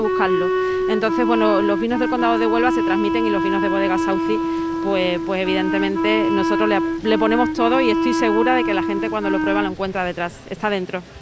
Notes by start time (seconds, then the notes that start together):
0.00 F#4
1.04 E4
1.90 D#4
2.14 E4
5.40 D#4
5.91 E4
7.00 D#4
7.54 E4
9.17 D#4